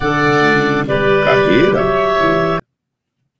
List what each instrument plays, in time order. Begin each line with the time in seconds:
0.00 tuba D3, clarinet A4 F#5, oboe D5
0.87 tuba G3, clarinet G4 D5, oboe B4
1.74 tuba F#3, oboe C#5, clarinet E5
2.19 tuba E3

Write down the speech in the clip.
de carreira, né,